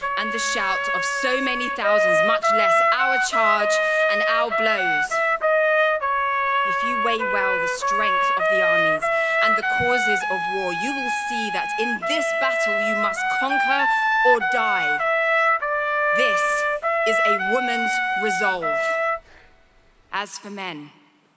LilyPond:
\new Staff \with { instrumentName = "trumpet" } { \time 4/4 \tempo 4 = 100 cis''2. dis''4 | e''4 fis''8 e''8 dis''4. e''8 | fis''8 e''8 dis''4 cis''2 | b'4 cis''4 dis''4 e''4 |
fis''4 gis''2. | e''2 fis''8 g''8 a''4 | fis''4 e''4 d''2 | e''4 fis''2 e''4 | }